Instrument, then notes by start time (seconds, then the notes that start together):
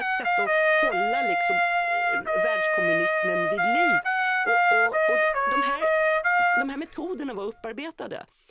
trumpet
0.00 F#5
0.24 F5
0.46 D#5
0.91 F5
2.25 D#5
3.57 F5
4.04 F#5
4.46 F5
4.92 D#5
5.34 C#5
5.80 D#5
6.23 F5